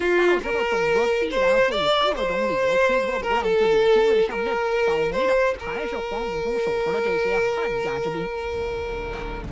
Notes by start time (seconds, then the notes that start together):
0.00 F4
0.43 A#4
1.31 C5
1.71 D5
2.16 C5
3.22 A#4
3.43 A4
4.30 A#4
5.12 C5
5.59 A#4